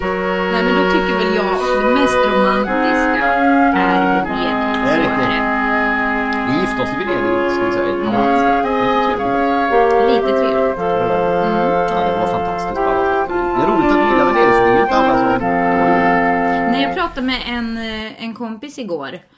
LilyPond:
<<
  \new Staff \with { instrumentName = "flute" } { \time 4/4 \tempo 4 = 113 cis''2. dis''4~ | dis''4 fis''4 f''4 fis''4 | dis''1~ | dis''4~ dis''16 cis''2 f''8.~ |
f''16 gis''4 f''2 e''8.~ | e''16 f''2.~ f''8. | g''4 a''2 g''4~ | g''4 f''2. | }
  \new Staff \with { instrumentName = "oboe" } { \time 4/4 ais'2. b'4~ | b'4 gis'2 ais'4 | gis'1~ | gis'2.~ gis'16 cis''8.~ |
cis''16 dis''4 cis''2 c''8.~ | c''1~ | c''2 d''2 | c''8 ais'8 a'2. | }
  \new Staff \with { instrumentName = "clarinet" } { \time 4/4 fis'1~ | fis'4 dis'4 cis'2 | c'1~ | c'4~ c'16 f'2 gis'8.~ |
gis'2~ gis'16 g'4.~ g'16~ | g'16 a'2.~ a'8. | g'4 f'2. | e'4 c'2. | }
  \new Staff \with { instrumentName = "bassoon" } { \time 4/4 fis2. b4~ | b4 c'4 cis'4 fis4 | gis1~ | gis4~ gis16 cis2 cis'8.~ |
cis'16 c'4 cis'4 ais4 c'8.~ | c'16 f2.~ f8. | e'4 f'8 e'8 d'8 c'8 ais4 | c'4 f2. | }
>>